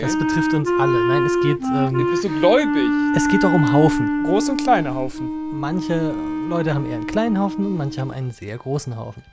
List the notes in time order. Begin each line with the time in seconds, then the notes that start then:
0.00 D#4
0.62 F4
1.58 C4
1.91 F4
2.24 D#4
2.56 D4
5.10 D#4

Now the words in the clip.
Das betrifft uns alle. Nein, es geht, ähm, Bist du gläubig? es geht doch um Haufen. Groß und kleine Haufen. Manche Leute haben eher einen kleinen Haufen und manche haben einen sehr großen Haufen.